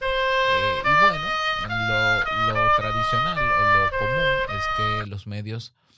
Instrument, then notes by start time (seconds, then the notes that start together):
oboe
0.01 C5
0.84 D5
1.12 D#5
1.69 F5
2.25 D#5
2.54 D5
2.79 D#5
3.35 D5
3.91 C5
4.47 D#5